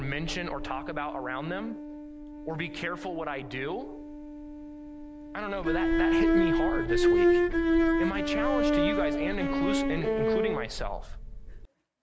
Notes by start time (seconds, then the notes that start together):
0.00 D4
5.64 E4
6.88 F4
7.52 E4
8.12 D4
9.38 C#4
10.03 A3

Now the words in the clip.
mention or talk about around them? Or be careful what I do? I don't know, but that, that hit me hard this week. And my challenge to you guys, and, inclus- and including myself,